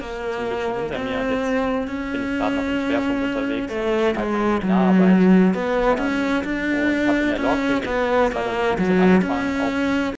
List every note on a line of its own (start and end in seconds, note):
0.00 0.92 A#3
0.94 1.87 C4
1.87 3.68 C#4
3.68 4.15 A3
4.15 4.62 G#3
4.62 5.54 F#3
5.54 5.97 B3
5.97 6.43 C#4
6.44 7.36 D4
7.36 7.82 C#4
7.85 8.31 B3
8.31 8.77 A#3
8.77 9.21 F#3
9.21 10.13 C#4